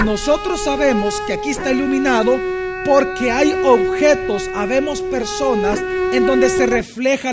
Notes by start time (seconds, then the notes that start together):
0.00 G#4
1.61 F#4
5.20 G#4
5.75 F#4